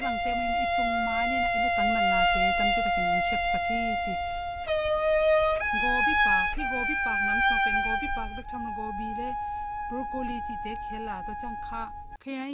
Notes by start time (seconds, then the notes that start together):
0.00 F5
4.67 D#5
5.60 G#5
6.57 G5
8.43 G#5